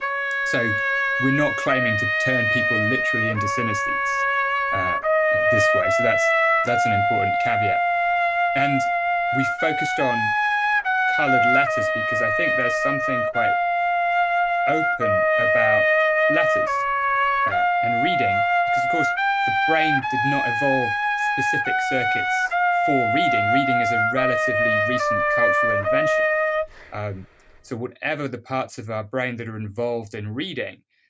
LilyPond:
\new Staff \with { instrumentName = "trumpet" } { \time 4/4 \tempo 4 = 72 cis''2 dis''2 | cis''2 dis''4 e''4 | f''2.~ f''8 fis''8 | gis''4 fis''8 f''8 dis''2 |
f''2 dis''2 | cis''4 f''2 g''4 | gis''2 fis''4 f''4~ | f''4 dis''4 d''4 dis''4 | }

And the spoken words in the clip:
So we're not claiming to turn people literally into synesthetes uh, this way. So that's that's an important caveat. And we focused on colored letters because I think there's something quite open about letters uh, and reading because, of course, the brain did not evolve specific circuits for reading. Reading is a relatively recent cultural invention. Um, so, whatever the parts of our brain that are involved in reading,